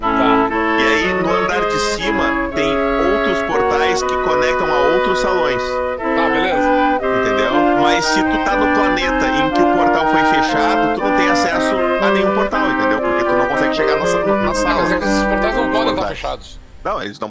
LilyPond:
<<
  \new Staff \with { instrumentName = "flute" } { \time 4/4 \tempo 4 = 120 a'4 cis''4 dis''2 | cis''4 e''2 fis''4 | dis''1 | e''8 fis''8 g''4 dis''4 f''4 |
g''2 gis''8 g''8 f''4 | g''4 f''4 g''8 f''8 dis''4 | d''4 c''4 d''4 dis''4 | d''4 c''4 b'4 c''4 | }
  \new Staff \with { instrumentName = "oboe" } { \time 4/4 e'4 a'4. cis''8 c''4 | gis'4 cis''2. | b'1 | a'4 b'4 c''4. ais'8~ |
ais'8 c''8 d''4 c''4. ais'8~ | ais'4 c''4 d''4 g'8 c''8~ | c''8 b'8 g'4 gis'8 g'4 c''8~ | c''8 b'8 c''8 gis'8 g'2 | }
  \new Staff \with { instrumentName = "clarinet" } { \time 4/4 cis'4 e'4 fis'8 a'8 gis'4 | e'4 gis'2 fis'4~ | fis'1 | e'4 d'4 g'4 f'4 |
dis'4 d'4 dis'4 f'4 | dis'2 d'4 dis'8 f'8 | g'4 dis'4 f'4 dis'8 g'8 | gis'8 g'16 f'16 dis'16 d'16 dis'8 d'8 dis'16 f'16 dis'4 | }
  \new Staff \with { instrumentName = "bassoon" } { \time 4/4 a,4 a4 fis4 gis4 | cis4 cis'2 ais4 | b1 | c'4 b4 c'4 d'4 |
dis'4 b4 c'4 d'4 | dis'4 a4 b4 c'4 | g4 c'4. b8 c'8 dis8 | f8 g8 gis8 f8 g4 c4 | }
>>